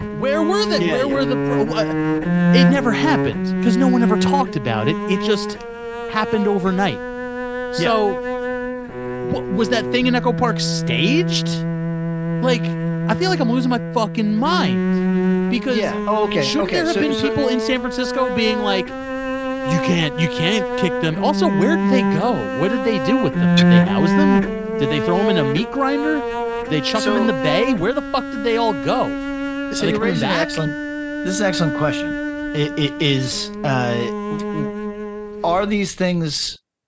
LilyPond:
\new Staff \with { instrumentName = "cello" } { \time 4/4 \tempo 4 = 54 gis4 cis8 dis8 f8 cis8 fis4 | gis4 ais4 b2 | b,4 e2.~ | e4 fis4 gis4 a4 |
b4 c'4 b4 g4 | c'4 f8 g8 a4 ais4 | c'4 cis'2 d'4~ | d'2 gis2 | }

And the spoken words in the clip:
Where were they? Yeah, where yeah. were the? pro- It never happened because no one ever talked about it. It just happened overnight. Yeah. So, was that thing in Echo Park staged? Like, I feel like I'm losing my fucking mind because Yeah. Oh, okay. Shouldn't okay. there have so- been so- people in San Francisco being like, "You can't, you can't kick them." Also, where'd they go? What did they do with them? Did they house them? Did they throw them in a meat grinder? They chuck them in the bay? Where the fuck did they all go? so you're raising an excellent. This is an excellent question. It, it is. Uh, are these things